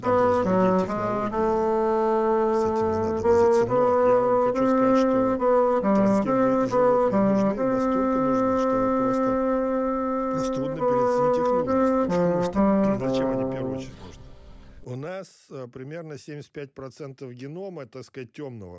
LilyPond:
\new Staff \with { instrumentName = "bassoon" } { \time 4/4 \tempo 4 = 139 b4 fis4 gis4 a4~ | a2.~ a8 ais8~ | ais8 b2 c'4.~ | c'8 b4 g4 c'4 b8~ |
b8 g4 c'2~ c'8~ | c'1~ | c'4 b2 c'4 | f4 g4 c2 | }